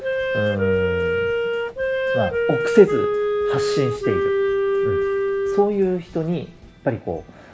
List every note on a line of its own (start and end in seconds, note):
0.00 0.57 C5
0.57 1.70 A#4
1.75 2.31 C5
2.31 2.86 A#4
2.86 3.99 G#4
4.00 5.70 G4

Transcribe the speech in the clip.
ううんまあ臆せず発信している、うん、そういう人にやっぱりこう